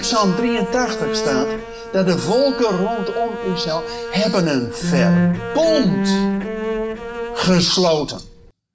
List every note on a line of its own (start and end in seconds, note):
0.00 0.80 A#3
0.80 1.58 A3
1.58 4.80 A#3
4.82 5.35 F3
5.36 5.63 A#3
5.64 5.87 A3
5.87 6.40 G3
6.43 6.95 A3
6.95 7.49 A#3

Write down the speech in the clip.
Psalm 83 staat dat de volken rondom Israël hebben een verbond gesloten